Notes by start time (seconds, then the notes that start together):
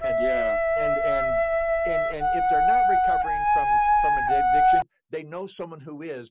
0.00 E5
2.17 F#5
3.23 G#5
4.28 F#5